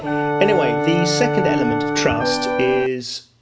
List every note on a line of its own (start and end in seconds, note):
0.00 1.43 D3
0.00 2.86 D4
0.00 2.14 A4
0.00 2.19 F#5
1.46 2.17 D4
2.16 2.86 B3
2.16 2.86 B4
2.16 2.86 G5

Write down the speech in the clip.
Anyway, the second element of trust is